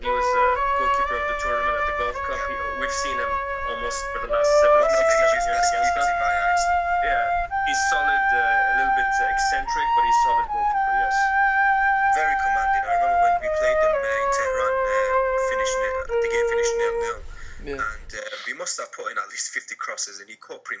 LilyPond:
\new Staff \with { instrumentName = "flute" } { \time 4/4 \tempo 4 = 112 b'4 cis''4 d''2 | cis''1 | d''4 e''4 f''2~ | f''2 g''2~ |
g''2 ais''4. gis''8 | g''1 | f''4 dis''4 cis''4 c''4~ | c''2 ais'2 | }